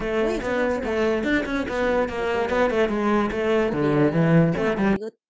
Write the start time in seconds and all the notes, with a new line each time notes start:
0.00 A3
0.41 B3
0.83 A3
1.23 D4
1.45 C#4
1.68 B3
2.08 A#3
2.49 B3
2.70 A3
2.89 G#3
3.31 A3
3.72 D3
4.12 E3
4.56 A3
4.77 G3